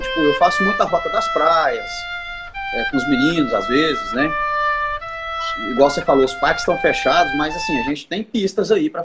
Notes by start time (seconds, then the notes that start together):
0.00 C5
0.40 D5
0.86 E5
1.66 F5
2.53 G5
2.92 F5
3.34 E5
4.17 D5
5.00 E5
5.83 F5
6.06 E5
6.26 F5
6.69 G5
7.48 A5